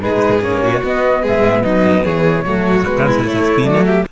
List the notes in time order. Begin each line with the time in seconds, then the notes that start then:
0.00 G#3 D#4 G#4 B4
0.39 A#3 C#4 C#5
0.62 F#4
0.84 B3 D#5
1.22 G#3 G#4 E5
1.63 F#3 D#4 D#5
2.04 E3 G#4 C#5
2.44 F#3 A3 F#4
2.84 G#3 B3 B4
3.06 E4
3.23 A3 C#5
3.63 F#3 F#4 D5
3.85 G4 E5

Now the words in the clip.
este mediodía querrán eh, pues sacarse esa espina